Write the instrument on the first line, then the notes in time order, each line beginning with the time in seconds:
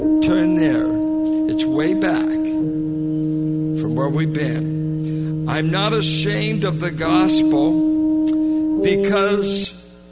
tuba
0.00 D#4
2.60 D#3
7.02 D#4
8.77 G3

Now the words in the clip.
Turn there. It's way back from where we've been. I'm not ashamed of the gospel because